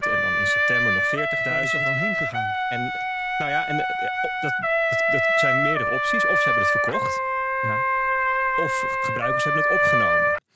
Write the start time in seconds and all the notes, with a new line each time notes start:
0.01 D5
1.16 E5
2.33 F#5
4.62 E5
5.75 D5
6.92 C5
9.21 D5